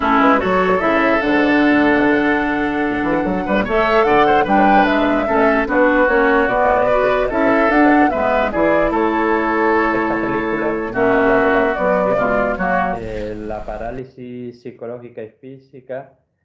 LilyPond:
<<
  \new Staff \with { instrumentName = "flute" } { \time 4/4 \tempo 4 = 148 a'8 b'8 cis''4 e''4 fis''4~ | fis''1~ | fis''4 e''4 fis''4 g''4 | e''2 b'4 cis''4 |
d''2 e''4 fis''4 | e''4 d''4 cis''2~ | cis''2. e''4~ | e''4 d''2 cis''4 | }
  \new Staff \with { instrumentName = "oboe" } { \time 4/4 e'4 a'2.~ | a'1~ | a'8 b'8 cis''4 d''8 c''8 b'4~ | b'4 a'4 fis'2~ |
fis'4 b'4 a'2 | b'4 gis'4 a'2~ | a'2. fis'4~ | fis'2 f'4 fis'4 | }
  \new Staff \with { instrumentName = "clarinet" } { \time 4/4 cis'4 fis'4 e'4 d'4~ | d'1~ | d'4 a'2 d'4~ | d'4 cis'4 d'4 cis'4 |
b4 fis'4 e'4 d'4 | b4 e'2.~ | e'2. cis'4~ | cis'4 fis4 gis4 ais4 | }
  \new Staff \with { instrumentName = "bassoon" } { \time 4/4 a8 gis8 fis4 cis4 d4~ | d2.~ d8 e8 | fis8 g8 a4 d4 g4 | gis4 a4 b4 ais4 |
b2 cis'4 d'4 | gis4 e4 a2~ | a2. ais4~ | ais4 b4 b,4 fis4 | }
>>